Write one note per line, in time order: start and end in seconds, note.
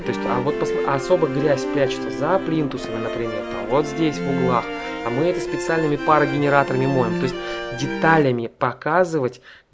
0.00 0.46 G3
0.00 0.46 D4
0.00 0.46 G4
0.00 0.46 A#4
0.46 0.69 A3
0.46 3.21 C4
0.46 1.36 F4
0.46 0.91 A4
0.71 0.91 A#3
0.91 1.82 C4
0.91 2.74 G4
1.36 1.59 E4
1.59 1.82 D4
1.83 2.75 C3
1.83 2.76 E4
2.75 3.20 A3
2.75 4.15 F4
2.75 3.21 D#5
3.22 3.67 A#3
3.22 3.66 A#3
3.22 3.42 D5
3.42 3.65 D#5
3.66 4.13 A3
3.66 4.58 C4
3.66 5.46 F5
4.13 4.58 F3
4.13 4.57 A4
4.57 4.80 A#3
4.57 4.83 D4
4.57 5.46 A#4
4.80 5.03 C4
4.80 5.05 D#4
5.05 5.26 D4
5.05 5.97 F4
5.26 5.49 E4
5.46 5.94 F4
5.46 7.06 C5
5.46 5.92 A5
5.94 6.17 C4
5.94 6.41 E4
5.94 6.40 G5
6.21 6.41 A#3
6.40 6.64 A3
6.40 7.78 F4
6.40 7.32 A5
6.66 6.87 G3
6.87 7.33 F3
7.11 7.22 D5
7.22 7.31 E5
7.31 7.79 A#3
7.31 7.77 D5
7.31 8.23 G5
7.78 8.23 G3
7.78 8.01 E4
7.78 8.23 A#4
8.04 8.23 D4